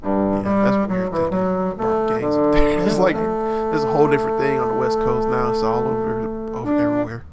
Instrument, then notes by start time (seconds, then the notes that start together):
bassoon
0.03 G2
0.44 G3
0.88 F#3
1.10 E3
1.30 F#3
1.77 A3
2.20 D3
3.12 A3
6.63 D4